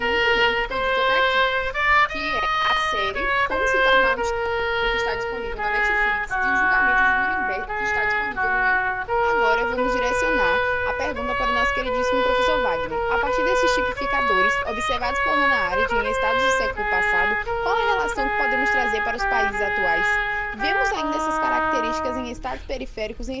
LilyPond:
\new Staff \with { instrumentName = "oboe" } { \time 4/4 \tempo 4 = 86 ais'4 c''4. d''8 dis''4~ | dis''8 cis''8 c''4 ais'2 | gis'4 fis'2 gis'4 | fis'4 ais'4 b'2 |
cis''4 b'4. ais'8 b'4 | cis''4 dis''8 cis''4 c''16 ais'16 c''4 | gis'4 ais'4 gis'4. g'8 | gis'4. g'8 dis'2 | }